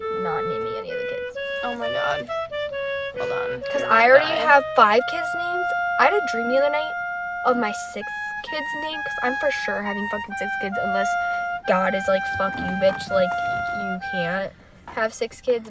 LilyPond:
\new Staff \with { instrumentName = "clarinet" } { \time 4/4 \tempo 4 = 133 a'2 b'4 cis''4 | d''4 e''8 d''8 cis''4 b'4 | cis''4 dis''2 f''4~ | f''1~ |
f''4.~ f''16 gis''4 ais''4 gis''16~ | gis''4.~ gis''16 ais''4 g''4 f''16~ | f''4.~ f''16 g''2~ g''16~ | g''4 f''2 g''4 | }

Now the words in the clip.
not naming any of the kids. Oh my god. Hold on. Because I already die. have five kids' names. I had a dream the other night of my sixth kid's name. Because I'm for sure having fucking six kids unless God is like, fuck you, bitch. Like, you can't have six kids.